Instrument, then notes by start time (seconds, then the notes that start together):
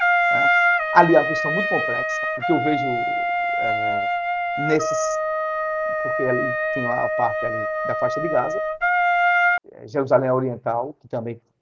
trumpet
0.00 F5
0.79 D#5
2.41 F5
4.78 D#5
8.80 F5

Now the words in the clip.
Né? Ali é uma questão muito complexa. O que eu vejo é, nesses, porque ali tem a parte ali da faixa de Gaza, é, Jerusalém Oriental, que também,